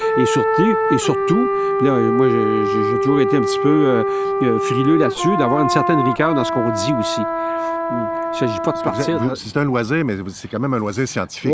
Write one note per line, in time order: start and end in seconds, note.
0.00 1.02 A4
1.02 5.16 G4
5.17 6.18 F4
6.18 9.28 E4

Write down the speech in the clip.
Et surtout, et surtout puis là, moi, j'ai toujours été un petit peu euh, frileux là-dessus, d'avoir une certaine rigueur dans ce qu'on dit aussi. Il ne s'agit pas de partir. C'est un loisir, mais c'est quand même un loisir scientifique.